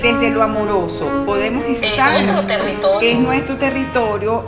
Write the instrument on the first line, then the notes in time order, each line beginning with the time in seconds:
double bass
0.00 C#4
0.52 G#3
1.04 C#4
1.28 C4
1.55 A#3
1.82 G#3
2.08 G3
2.63 G#3
3.12 D#3
3.65 D#4